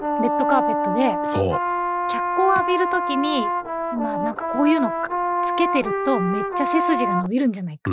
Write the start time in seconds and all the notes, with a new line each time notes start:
0.00 D4
1.51 F4
3.64 E4
3.97 D4
4.39 E4
5.09 F4
5.84 G4
6.52 F4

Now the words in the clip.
レッドカーペットでそ脚光を浴びるときにまあなんかこういうのかつけてるとめっちゃ背筋が伸びるんじゃないか。